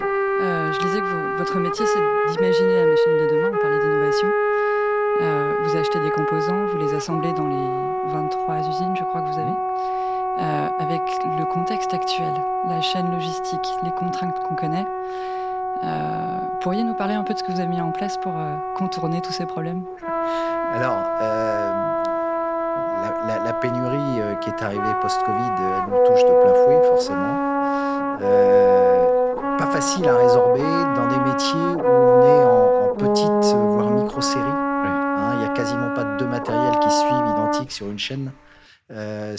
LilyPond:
\new Staff \with { instrumentName = "trombone" } { \time 4/4 \tempo 4 = 51 g'4. gis'8 ais'4 gis'4~ | gis'2 fis'2~ | fis'1~ | fis'1~ |
fis'4 e'2.~ | e'4 fis'4 b4 cis'4 | b4 cis'8 b8 cis'4 b4 | gis4 cis'2 d'4 | }